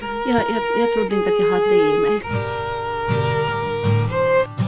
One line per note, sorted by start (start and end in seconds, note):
0.00 1.09 A#4
1.09 2.20 G#4
2.22 4.07 A#4
4.10 4.46 C5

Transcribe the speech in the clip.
Jag, jag, jag trodde inte att jag hade det i mig.